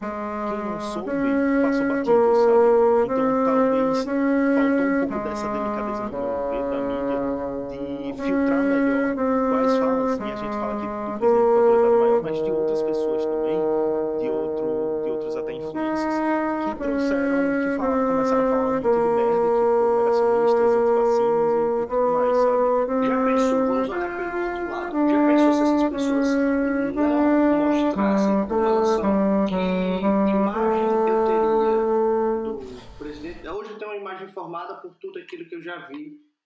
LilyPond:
\new Staff \with { instrumentName = "bassoon" } { \time 4/4 \tempo 4 = 59 gis4 cis'4 ais4 c'4 | cis'4 gis4 cis2 | cis'4 c'4 gis4 ais4 | dis2.~ dis8 dis'8~ |
dis'8 cis'4 c'4 ais4.~ | ais4. b4 c'4 f'8~ | f'8 d'4 cis'4 d'4 g8 | a8 g8 fis8 g8 a2 | }